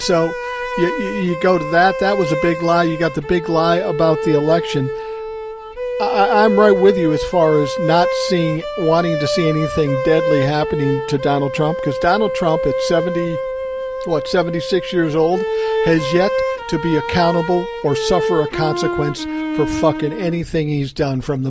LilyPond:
\new Staff \with { instrumentName = "violin" } { \time 4/4 \tempo 4 = 94 b'2 c''2~ | c''4 a'2.~ | a'4 b'2~ b'8 c''8~ | c''4. d''2 c''8~ |
c''8 a'4 c''2~ c''8~ | c''1 | a'4 c''4 ais'2 | a'4 f'4 dis'2 | }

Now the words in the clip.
so you, you go to that. That was a big lie. You got the big lie about the election. I, I'm right with you as far as not seeing, wanting to see anything deadly happening to Donald Trump because Donald Trump at 70, what, 76 years old, has yet to be accountable or suffer a consequence for fucking anything he's done from the